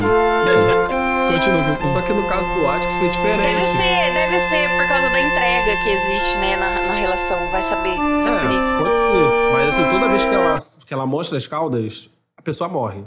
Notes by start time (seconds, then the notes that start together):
0.00 A3 F4 A4 F5
0.44 F3
0.88 C4 C5 G5
1.34 E4
1.78 F3 F4 A5
6.15 F4
7.52 E4
7.96 D4 D5
8.40 C4
8.83 A#3 G5
9.68 C4 E4 C5
10.15 A#4